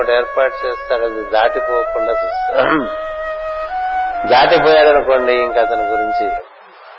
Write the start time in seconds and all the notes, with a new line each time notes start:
0.00 C#5
1.40 D#5
1.85 E5
2.31 F#5
2.50 E5
2.76 D#5
3.68 F#5
4.12 F5
5.05 D#5
5.48 F5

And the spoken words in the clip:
ఒకటి ఏర్పాటు చేస్తాడు. అది దాటిపోకుండా చూస్తాడు. దాటిపోయాడనుకోండి ఇంకా అతని గురించి